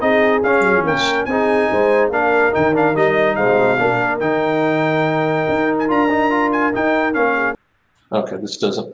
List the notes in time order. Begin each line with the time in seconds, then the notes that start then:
0.00 C4 D#4 G#4 D#5
0.43 C#4 F5
0.83 A#3 A#4 G5
1.25 C4 D#4 G#4 G#5
1.71 G#3 C5
2.09 A#3 D4 A#4 F5
2.51 D#3 D#4 G5
2.73 D4 F5
2.94 G3 D#4 D#5
3.35 G#3 C5 F5
3.78 A#3 D4 A#4
4.19 D#3 D#4 G5
5.49 D#4
5.78 G#5
5.88 D4 F4 A#5
6.10 D#4
6.30 F4
6.51 G#5
6.72 D#4 G5
7.13 A#3 C#4 F5
7.35 G#4